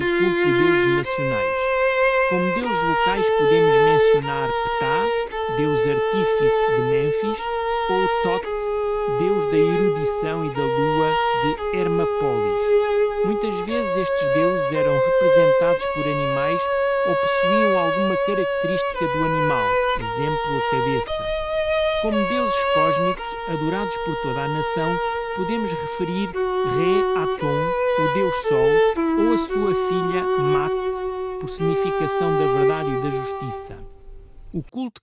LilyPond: \new Staff \with { instrumentName = "violin" } { \time 4/4 \tempo 4 = 57 f'4 c''4. ais'8 a'4 | ais'4 a'2 ais'4 | gis'2 ais'4 gis'4~ | gis'4 cis''4 c''4 cis''4~ |
cis''2 b'4 ais'4 | dis''4 cis''4 ais'2~ | ais'4 fis'4 b'4 a'8 e'8 | fis'2 g'2 | }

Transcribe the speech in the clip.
o culto de deuses nacionais. Como deuses locais podemos mencionar Ptah, deus artífice de Mênfis, ou Tot, deus da erudição e da lua de Hermapólis. Muitas vezes estes deuses eram representados por animais ou possuíam alguma característica do animal, exemplo, a cabeça. Como deuses cósmicos adorados por toda a nação, podemos referir Ré Atom, o deus Sol, ou a sua filha Mat, personificação da verdade e da justiça. O culto